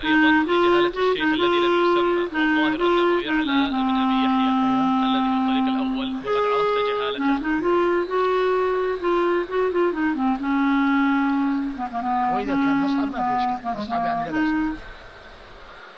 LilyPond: \new Staff \with { instrumentName = "clarinet" } { \time 4/4 \tempo 4 = 130 dis'4 f'4 fis'8 dis'8 f'4~ | f'4 dis'4 f'4 dis'8 cis'8 | c'1~ | c'4. gis'2 cis'8 |
dis'8 f'4 fis'2 f'8~ | f'8 fis'8 f'8 dis'8 c'8 cis'4.~ | cis'4. b16 ais16 b4 cis'4~ | cis'8 b4 ais16 gis16 ais4 dis'4 | }